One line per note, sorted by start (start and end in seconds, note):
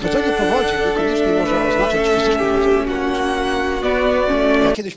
0.00 0.95 D4
0.00 1.91 D4
0.00 1.45 A4
0.00 0.97 F#5
0.97 2.88 A3
0.97 2.87 E5
1.45 1.92 B4
1.91 3.82 C#4
1.91 2.38 A4
2.38 2.85 G4
2.85 3.82 A#3
2.85 4.75 F#4
2.85 3.82 F#5
3.82 4.30 B3
3.82 4.27 B3
3.82 4.75 D5
4.27 4.75 A3
4.27 4.74 C#4